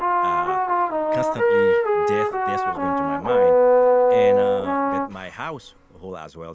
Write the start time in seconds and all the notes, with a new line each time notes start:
0.00 F4
0.45 F#4
0.68 F4
0.90 D#4
1.38 A#4
1.84 G#4
2.32 F#4
2.76 C#4
3.27 B3
4.63 C#4